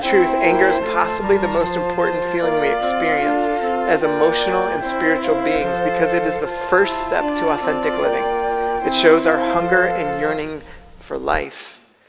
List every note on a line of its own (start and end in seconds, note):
0.00 0.42 C4
0.00 0.81 E4
0.00 1.20 C5
0.00 0.80 G5
0.42 0.79 A#3
0.79 1.19 A3
0.79 4.80 F4
0.79 2.41 A5
1.20 1.60 G3
1.20 1.60 A#4
1.60 2.40 F3
1.60 2.39 C5
2.39 2.80 A#3
2.39 3.19 D5
2.39 3.99 F5
2.80 3.20 C4
3.21 3.60 D4
3.21 4.01 A4
3.60 4.00 C4
3.99 4.82 A#3
3.99 4.81 D5
3.99 5.19 G5
4.80 5.62 C4
4.80 5.60 E4
4.80 7.20 C5
5.22 6.42 F5
5.62 6.41 F3
5.62 6.42 A4
6.41 6.80 F4
6.41 8.80 F4
6.41 7.99 A5
6.80 7.19 E4
7.19 7.59 D4
7.19 8.80 D5
7.60 8.00 C4
7.99 8.82 A#3
7.99 9.19 G5
8.80 9.58 C4
8.80 9.60 E4
8.80 10.40 C5
9.23 10.43 F5
9.58 10.38 F3
9.58 10.40 A4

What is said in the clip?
truth, anger is possibly the most important feeling we experience as emotional and spiritual beings because it is the first step to authentic living. It shows our hunger and yearning for life.